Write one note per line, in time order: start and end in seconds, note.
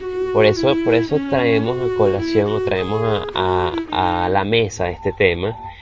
0.00 0.56 F#4
0.56 1.08 E4
1.08 1.64 C#4
1.64 2.17 F#4
2.17 2.45 E4
2.46 2.73 F#4
2.76 3.32 G#4
3.33 3.72 F#4
3.72 3.86 E4
3.88 4.44 D#4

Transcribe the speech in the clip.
por eso, por eso traemos a colación o traemos a, a, la mesa este tema